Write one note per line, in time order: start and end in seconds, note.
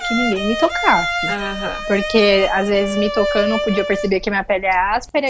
0.00 0.34 F5
0.36 0.69 D#5
0.69 1.37 F5
1.38 2.72 D#5
2.74 4.09 D5